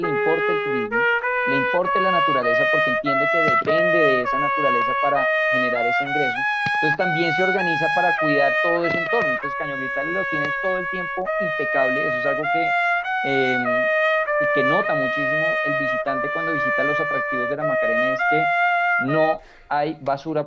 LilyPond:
\new Staff \with { instrumentName = "trumpet" } { \time 4/4 \tempo 4 = 99 gis'4. ais'8 b'4 cis''4 | dis''4 e''4 dis''4 cis''4~ | cis''8 dis''4 f''8 fis''8 gis''4 fis''8~ | fis''8 gis''4 dis''4 e''8 dis''8 cis''8~ |
cis''2~ cis''8 dis''4.~ | dis''8 f''4 fis''4 dis''4 d''8~ | d''8 dis''2 d''4.~ | d''4 dis''4 f''4. dis''8 | }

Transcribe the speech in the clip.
le importe el turismo, le importe la naturaleza porque entiende que depende de esa naturaleza para generar ese ingreso. Entonces también se organiza para cuidar todo ese entorno. Entonces Caño Cristal lo tienes todo el tiempo impecable. Eso es algo que, eh, que nota muchísimo el visitante cuando visita los atractivos de la Macarena es que no hay basura